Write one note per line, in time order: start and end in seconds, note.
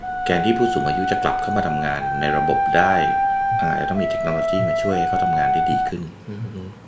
0.00 1.97 F#5
1.99 3.95 G5
3.95 4.91 E5
4.91 5.90 F#5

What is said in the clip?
แกนที่ผู้สูงอายุจะกลับเข้ามาทำงานในระบบได้อาจจะต้องมีเทคโนโลยีมาช่วยให้เขาทำงานได้ดีขึ้น